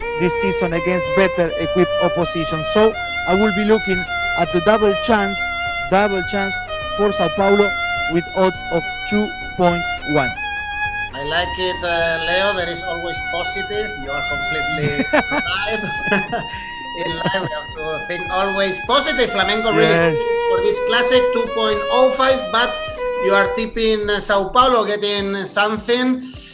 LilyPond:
\new Staff \with { instrumentName = "violin" } { \time 4/4 \tempo 4 = 81 ais'4 c''4 d''4 dis''4 | f''4 fis''8 f''8 dis''4 f''4 | fis''4 dis''4 f''4 fis''4~ | fis''4 f''8 fis''8 gis''4 ais''4 |
gis''4 fis''2 f''4 | fis''4 gis''4 ais''2 | gis''4. fis''8 f''4 ais'4 | b'4 cis''4 dis''4 b'4 | }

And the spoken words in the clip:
this season against better equipped opposition. So I will be looking at the double chance, double chance for Sao Paulo with odds of 2.1. I like it, uh, Leo. There is always positive. You are completely right. In life, we have to think always positive. Flamengo really Yes. for this classic 2.05, but you are tipping Sao Paulo getting something.